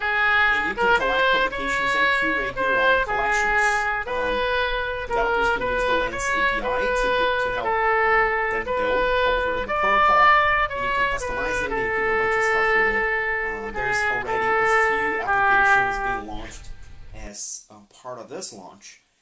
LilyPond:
\new Staff \with { instrumentName = "oboe" } { \time 4/4 \tempo 4 = 118 gis'4. ais'8 c''4 cis''4~ | cis''4 c''4 gis'2 | b'2 ais'4 b'4 | cis''4 b'2 a'4~ |
a'4 b'2 d''4~ | d''4 cis''4 b'4 a'4~ | a'2. gis'4 | a'2 g'2 | }